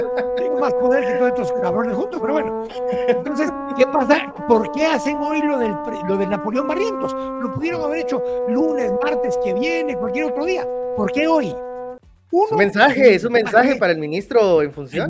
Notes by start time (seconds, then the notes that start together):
0.00 B3
2.15 A3
2.71 B3
3.25 C#4
4.36 D4
6.51 C4
7.64 B3